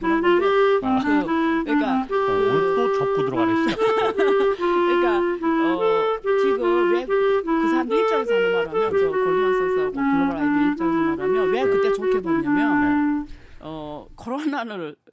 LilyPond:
\new Staff \with { instrumentName = "clarinet" } { \time 4/4 \tempo 4 = 145 e'8 f'8 g'4 c'8 d'8 e'4 | d'8 c'8 g'2. | e'4 a'4 g'4 f'4~ | f'4 e'4 a'4 g'4 |
f'4 g'4 e'4 a'4 | ais'4 a'8 g'8 fis'2 | cis'4 d'4 e'4 fis'4 | g'4 fis'8 e'8 d'2 | }